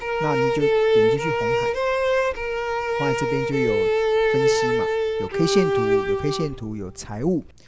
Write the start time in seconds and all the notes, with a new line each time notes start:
0.00 A#4
0.59 A4
1.17 A#4
1.74 C5
2.35 A#4
3.52 A4
5.31 G4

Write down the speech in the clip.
那你就点进去红海，红海这边就有 分析嘛，有 K 线图，有 K 线图，有财务。